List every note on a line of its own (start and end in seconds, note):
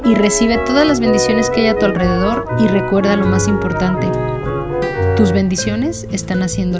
0.00 0.49 C#4
0.00 0.50 E4
0.00 0.51 G#4
0.00 1.01 E5
0.49 0.98 A#3
0.49 0.99 C#4
0.49 1.49 F#4
1.00 1.95 B3
1.00 1.24 B3
1.00 1.50 D#5
1.24 1.48 A#3
1.50 1.76 G#3
1.50 1.74 B4
1.50 1.75 E5
1.74 1.98 E3
1.74 1.99 G#4
1.74 1.96 D#5
1.95 2.47 F#3
1.95 2.20 F#4
1.95 2.48 A#4
1.95 2.45 C#5
2.23 2.44 E4
2.44 2.97 B2
2.44 2.93 D#4
2.44 2.97 F#4
2.44 2.97 B4
2.97 3.46 F3
2.97 3.71 C#4
2.97 3.71 G#4
2.97 3.24 C#5
3.24 3.47 B4
3.47 3.97 F#3
3.47 3.96 A#4
3.71 3.83 D#4
3.71 4.45 F#4
3.85 3.91 E4
3.91 4.46 B2
3.91 4.41 D#4
3.91 4.92 G#4
4.44 4.96 C#3
4.44 4.68 C#4
4.44 4.94 F4
4.70 4.93 B3
4.92 5.45 F#2
4.92 5.42 A#3
4.92 5.44 C#4
4.92 5.42 F#4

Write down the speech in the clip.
y recibe todas las bendiciones que hay a tu alrededor y recuerda lo más importante. Tus bendiciones están haciendo